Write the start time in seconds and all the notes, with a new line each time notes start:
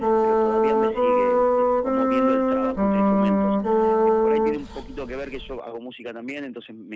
0.00 A3
0.94 B3
1.83 C4
2.76 G3
3.62 A3